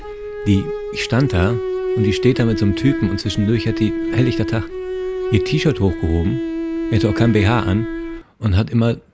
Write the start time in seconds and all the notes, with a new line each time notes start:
0.00 G#4
1.17 F#4
2.34 E4
3.25 D#4
3.52 E4
4.69 F#4
5.86 E4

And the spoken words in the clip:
die, ich stand da und die steht da mit so einem Typen und zwischendurch hat die, helllichter Tag, ihr T-Shirt hochgehoben, er hatte auch kein BH an und hat immer